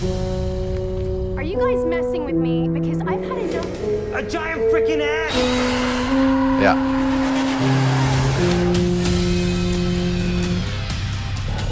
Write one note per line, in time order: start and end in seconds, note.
0.00 1.52 F#3
1.53 2.27 B3
2.27 3.03 E3
3.03 3.79 F#3
3.80 4.55 G#3
4.55 5.31 A3
5.33 6.07 B3
6.07 7.58 C4
7.58 8.34 C3
8.36 10.63 F3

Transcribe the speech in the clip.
Are you guys messing with me? Because I've had enough. A giant freaking ant! Ja.